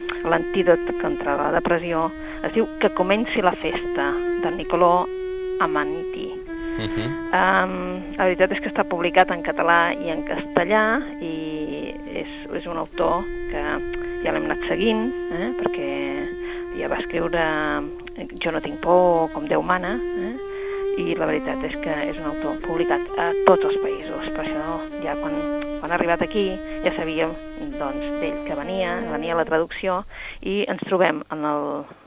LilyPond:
\new Staff \with { instrumentName = "viola" } { \time 4/4 \tempo 4 = 65 f'2 dis'2 | f'4 fis'2 e'4 | d'1~ | d'2 f'2~ |
f'1 | dis'4. f'8 g'4 c'8 d'8 | dis'8 f'8 g'4 dis'4 d'4 | dis'2 d'4 ais4 | }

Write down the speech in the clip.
l'antídot contra la depressió, es diu Que comenci la festa, de Nicolò Amaniti. Uh -huh. Um, la veritat és que està publicat en català i en castellà i és, és un autor que ja l'hem anat seguint, eh? perquè ja va escriure Jo no tinc por, com Déu mana, eh? i la veritat és que és un autor publicat a tots els països, per això ja quan, quan ha arribat aquí ja sabíem doncs, d'ell que venia, venia la traducció, i ens trobem en el,